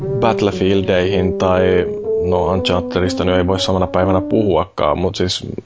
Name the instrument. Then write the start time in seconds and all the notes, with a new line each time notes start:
tuba
0.00 G3
0.50 F#3
1.02 G3
1.52 G#3
2.03 A3
2.53 B3
3.03 C4
3.54 C#4
3.99 D4